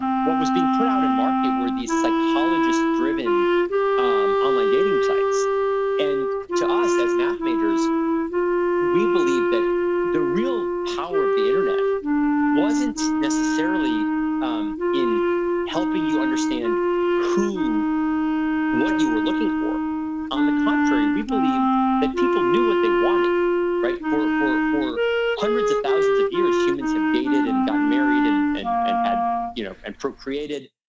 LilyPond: \new Staff \with { instrumentName = "clarinet" } { \time 4/4 \tempo 4 = 65 c'2 e'4. f'8 | g'2. f'4 | e'4 f'2. | g'4 d'4 dis'2 |
f'4 dis'4 f'4 dis'4~ | dis'2 d'4 c'4 | f'2 dis'4 ais'8 gis'8 | g'8 f'8 dis'8 d'16 c'16 d'4 ais4 | }